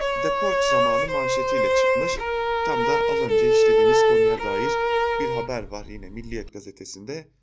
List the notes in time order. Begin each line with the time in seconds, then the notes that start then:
0.00 C#5
1.08 C5
2.19 A#4
3.28 A4
4.38 A#4